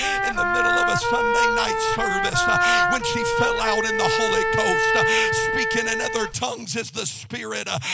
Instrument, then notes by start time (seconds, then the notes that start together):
oboe
0.00 G4
0.35 F4
1.01 A#4
1.66 A4
1.98 G4
2.32 F4
3.00 A#4
3.62 A4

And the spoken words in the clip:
in the middle of a Sunday night service when she fell out in the Holy Ghost, speaking in other tongues as the Spirit